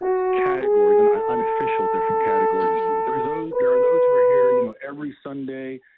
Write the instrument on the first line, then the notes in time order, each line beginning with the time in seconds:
horn
0.01 F#4
0.61 G#4
1.14 A4
3.51 B4